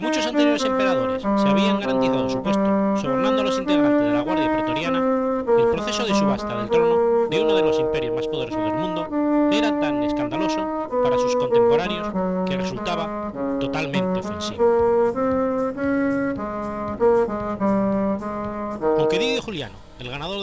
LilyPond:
\new Staff \with { instrumentName = "bassoon" } { \time 4/4 \tempo 4 = 99 dis'8 d'8 c'4 g4 c4 | g4 c'4 d'4 dis'4 | c'4 ais8 gis8 g8 gis8 ais4 | dis2 dis'4 d'4~ |
d'4 dis'4 b4 ais8 gis8 | fis4 gis4 cis4 fis8 gis8 | ais4 c'4 cis'4 gis4 | ais8 gis8 g4 gis4 dis4 | }